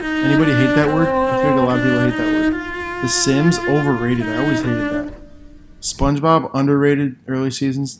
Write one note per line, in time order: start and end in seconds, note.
0.00 0.41 D#4
0.41 0.83 D4
0.86 1.71 C4
1.71 2.09 D4
2.09 2.52 D#4
2.52 4.20 F4
4.20 4.62 D#4
4.66 5.08 D4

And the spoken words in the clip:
Anybody hate that word? I feel like a lot of people hate that word. The Sims overrated. I always hated that. SpongeBob underrated early seasons.